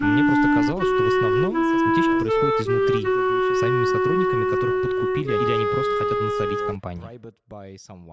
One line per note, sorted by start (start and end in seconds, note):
0.00 0.73 D4
0.77 1.51 F#4
1.51 2.25 E4
2.25 2.62 A4
2.65 3.01 G4
3.01 5.25 F#4
5.25 6.75 G#4